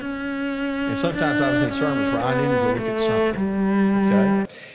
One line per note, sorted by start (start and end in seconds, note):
0.00 1.11 C#4
1.14 1.69 D4
1.69 2.20 C#4
2.20 2.76 B3
2.78 3.33 A3
3.36 4.45 G3